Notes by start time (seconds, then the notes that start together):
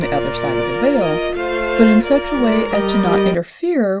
0.00 A#2 F4 A#4 D5
0.65 A#3
1.00 D#5
1.33 A3 C5 F5
2.01 A#3 A#4 D5
2.36 G#3
2.70 G3 G4 D#5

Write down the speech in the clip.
the other side of the veil, but in such a way as to not interfere